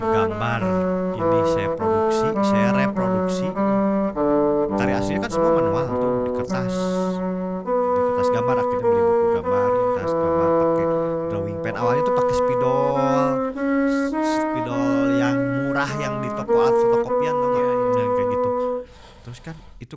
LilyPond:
\new Staff \with { instrumentName = "bassoon" } { \time 4/4 \tempo 4 = 102 a8 gis8 fis4 e4 a4 | g4 fis4 g4 d4 | g,4 e4 b,4 fis4~ | fis4 b2 ais4 |
b4 e2. | b2 c'4 cis'4 | dis'4 cis'2 gis4 | ais4 b2. | }